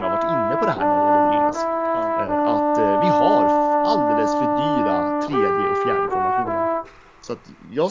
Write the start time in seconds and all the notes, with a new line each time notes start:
0.00 E4
0.79 D4
1.53 E4
2.26 D4
5.32 G4
6.10 F#4
6.46 E4